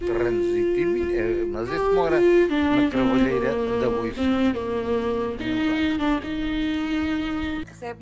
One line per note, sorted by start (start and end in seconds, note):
0.01 1.66 F4
1.66 2.07 G4
2.08 2.49 F4
2.49 2.91 D4
2.92 3.29 C4
3.29 4.12 A#3
4.16 4.54 C4
4.54 5.37 A#3
5.40 5.99 D#4
5.99 6.19 D4
6.23 7.63 D#4